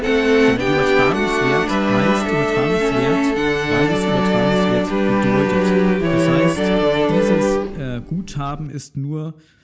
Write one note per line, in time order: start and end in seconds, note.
0.00 0.56 C4
0.00 0.56 A4
0.00 0.58 F#5
0.07 0.56 A3
0.56 1.12 B3
0.56 2.79 D4
0.56 1.15 G4
0.56 1.13 G5
1.12 1.67 A3
1.12 1.67 F#4
1.12 1.69 F#5
1.67 2.25 G3
1.67 2.22 B4
1.67 3.35 E5
2.23 3.36 A3
2.23 4.87 A4
2.79 3.34 C#4
3.35 3.89 D3
3.35 5.99 D4
3.35 3.89 F#5
3.89 4.87 F#3
3.89 4.86 D5
4.87 5.44 G3
4.87 6.54 G4
4.87 6.00 B4
5.44 6.00 F#3
6.00 6.56 E3
6.00 6.55 E4
6.00 6.56 C#5
6.55 6.81 F#3
6.55 7.66 D4
6.55 7.39 A4
6.55 7.10 D5
6.81 7.07 D3
7.07 7.62 G3
7.07 7.65 B4
7.39 7.67 G4